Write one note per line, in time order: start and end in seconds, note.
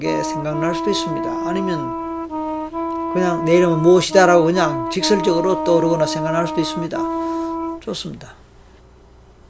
0.00 0.45 D#4
0.47 2.27 E4
2.27 2.69 D#4
2.69 4.05 E4
4.06 4.50 D#4
4.50 4.95 E4
4.96 6.88 D#4
6.89 7.80 E4